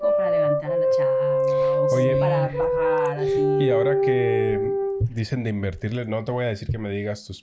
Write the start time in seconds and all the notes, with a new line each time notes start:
0.00 D5
0.65 C5
2.53 B4
3.16 G4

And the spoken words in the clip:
Como para levantar a la chava o como Oye. para bajar así. Y ahora que dicen de invertirle, no te voy a decir que me digas tus